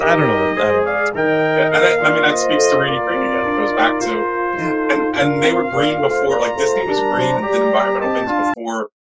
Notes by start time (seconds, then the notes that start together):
0.00 D#4 G4 A#4 D#5
0.55 G#3 G#4 C5
0.85 D5 F5
1.14 D#3 A#4 D#5 G5
1.70 A#3 F5
2.00 F4 D5
2.30 C5 D#5
2.55 A3
2.85 A#3 A#4 D5
3.13 C4
3.44 D4
3.70 D#4
4.00 F4 C5
4.57 D#4 A4
5.14 D4 A#4 F5
5.41 C4
5.73 A#3 D5
5.98 A3
6.04 C5
6.27 A#3 D5 A#5
6.56 A3 C5
6.86 G3 D4 A#4
7.16 F#3 C5
7.42 G3 G4 D5
7.97 C4 D#5 A5
8.26 D4 F4 F5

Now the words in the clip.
I don't know what I don't know what's going on. Yeah, and that, I mean that speaks to Reedy Creek again. It goes back to Yeah. and and they were green before. Like Disney was green and did environmental things before